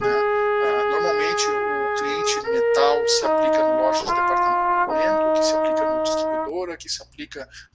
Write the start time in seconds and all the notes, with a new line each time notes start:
0.00 G#4
2.44 A#4
3.22 D#4
4.08 F4
4.89 D#4